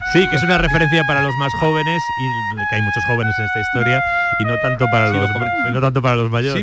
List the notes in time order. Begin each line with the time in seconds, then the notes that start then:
0.00 F#5
0.65 G#5
1.27 A#5
2.56 G#5
3.21 F#5
3.79 F5
4.44 D#5
4.80 F5
5.10 F#5
5.40 F5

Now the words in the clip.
Sí, que es una referencia para los más jóvenes y que hay muchos jóvenes en esta historia y no tanto para Sí, los, los jóvenes. no tanto para los mayores.